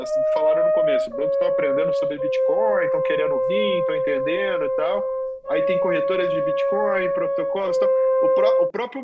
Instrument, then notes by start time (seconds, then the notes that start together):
horn
0.00 D#5
1.11 C#5
2.17 C5
5.44 C#5
7.63 C5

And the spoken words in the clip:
assim, falaram no começo, os bancos estão aprendendo sobre Bitcoin, estão querendo vir, estão entendendo e tal. Aí tem corretoras de Bitcoin, protocolos. Então, o, pró o próprio